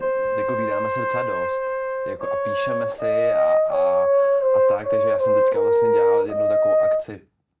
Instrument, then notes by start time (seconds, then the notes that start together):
horn
0.00 C5
2.19 C#5
2.98 D#5
3.70 C#5
4.41 C5
4.82 C#5
5.19 C5
5.53 A#4
6.28 D#5